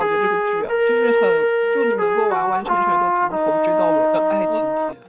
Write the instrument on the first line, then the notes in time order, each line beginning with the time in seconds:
trombone
0.00 G#4
0.69 A#4
1.98 G#4
2.30 F#4
2.68 F4
3.30 D#4